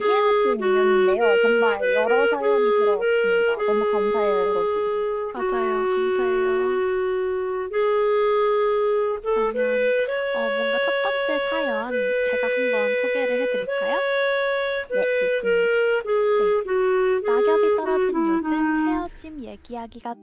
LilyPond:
\new Staff \with { instrumentName = "clarinet" } { \time 4/4 \tempo 4 = 101 gis'4 fis'4 ais'4 b'8 ais'8 | gis'4 ais'4 gis'2~ | gis'4 fis'2.~ | fis'4 gis'2~ gis'8 a'8 |
b'4 cis''2. | b'2. cis''4~ | cis''4 b'4 ais'4 gis'4 | fis'4 gis'4 fis'8 e'8 dis'4 | }